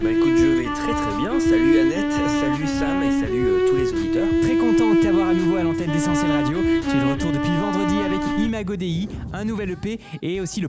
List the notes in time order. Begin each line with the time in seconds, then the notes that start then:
0.01 E4
0.64 D4
1.30 E4
1.94 D4
2.60 C#4
3.27 F#4
3.92 E4
5.86 D4
6.55 E4
6.83 C#4
7.18 D4